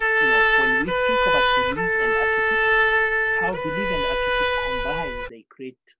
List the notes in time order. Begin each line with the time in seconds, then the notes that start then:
0.00 A4
0.87 B4
1.76 A4
3.53 B4